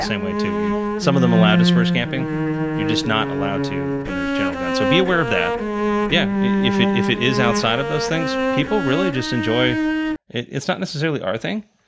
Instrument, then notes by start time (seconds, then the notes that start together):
cello
0.02 G#3
1.01 F3
2.03 D#3
3.03 C#3
4.08 C#4
4.53 C4
5.08 A#3
5.58 G#3
6.11 G3
7.13 G#3
7.63 A#3
8.12 C4
8.66 C#4
9.13 D#4